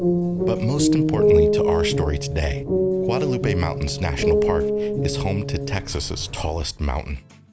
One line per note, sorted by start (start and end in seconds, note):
0.00 0.38 F3
0.38 0.76 F#3
0.76 1.14 D#3
1.15 1.90 G#3
1.90 2.66 C#3
2.68 3.41 F#3
3.41 4.17 C#3
4.20 4.95 G#3
4.95 5.71 C#3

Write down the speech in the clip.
But most importantly to our story today, Guadalupe Mountains National Park is home to Texas's tallest mountain,